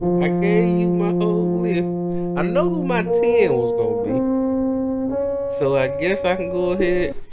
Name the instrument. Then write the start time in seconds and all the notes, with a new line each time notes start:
tuba
0.00 F3
3.05 A#3
4.08 C4
5.10 C#4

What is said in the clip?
I gave you my whole list. I know who my ten was gonna be. So I guess I can go ahead